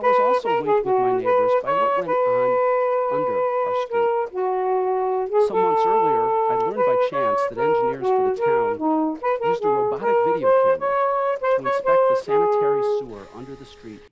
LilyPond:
\new Staff \with { instrumentName = "saxophone" } { \time 4/4 \tempo 4 = 147 b'4 ais'8 gis'8 fis'4 b'4 | cis''4 b'2.~ | b'4. ais'4 fis'4.~ | fis'4 gis'8 a'2~ a'8~ |
a'8 b'4 cis''4 ais'4 fis'8~ | fis'8 ais'4 dis'4 b'8 ais'8 gis'8~ | gis'8 ais'4 c''4 cis''4. | c''8 cis''8 c''4 gis'2 | }